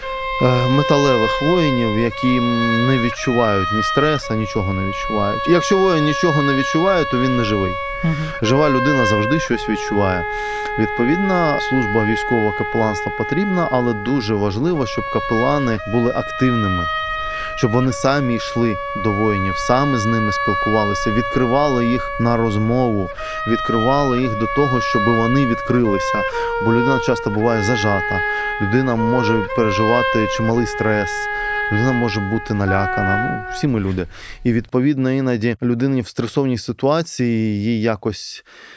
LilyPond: \new Staff \with { instrumentName = "oboe" } { \time 4/4 \tempo 4 = 57 c''2 cis''4 dis''4 | cis''1 | c''4 gis'2.~ | gis'2 cis''4 dis''4~ |
dis''4 cis''2.~ | cis''2 dis''4 cis''4~ | cis''8 c''8 ais'4 gis'4. ais'8 | c''4 gis'2 fis'4 | }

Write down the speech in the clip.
Е, металевих воїнів, які не відчувають ні стреса, нічого не відчувають. Якщо воїн нічого не відчуває, то він не живий. Угу. Жива людина завжди щось відчуває. Відповідна служба військового капеланства потрібна, але дуже важливо, щоб капелани були активними щоб вони самі йшли до воїнів, самі з ними спілкувалися, відкривали їх на розмову, відкривали їх до того, щоб вони відкрилися. Бо людина часто буває зажата, людина може переживати чималий стрес, людина може бути налякана. Ну, всі ми люди. І відповідно іноді людині в стресовній ситуації їй якось